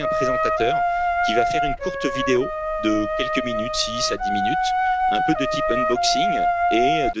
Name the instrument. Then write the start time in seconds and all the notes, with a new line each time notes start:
flute
0.00 D#5
0.57 F5
1.79 C#5
2.39 D#5
4.17 F#5
5.34 D#5
5.94 F5